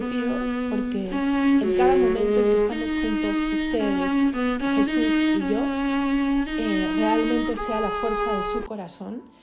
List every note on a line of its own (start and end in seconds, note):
0.00 1.05 B3
1.11 1.62 C#4
1.62 2.15 F#3
2.15 2.69 G#3
2.71 3.78 D#4
3.78 4.32 C#4
4.33 4.60 B3
4.60 4.86 C#4
4.86 5.39 D#4
5.39 6.46 C#4
6.46 7.54 D#4
7.56 8.64 G#4